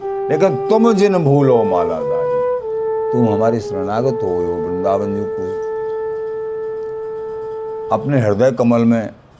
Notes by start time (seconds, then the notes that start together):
0.00 G4
1.31 A4
1.96 B4
2.60 A4
3.59 G#4
3.93 A4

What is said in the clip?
लेकिन तुम जिन भूलो मालाधारी, तुम हमारे शरणागत हो गए हो वृंदावन जी को। अपने हृदय कमल में